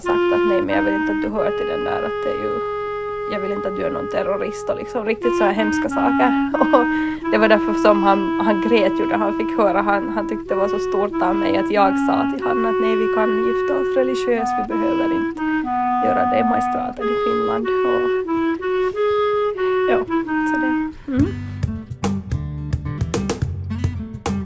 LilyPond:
\new Staff \with { instrumentName = "clarinet" } { \time 4/4 \tempo 4 = 92 f'4 dis'4 gis'2~ | gis'1 | f'8 dis'8 cis'4 dis'4 e'4~ | e'1 |
fis'4 e'4 cis'4 fis'4~ | fis'2 b8 e'4 dis'8 | b2 gis'4 fis'4 | e'8 fis'8 gis'4 fis'8. e'16 dis'4 | }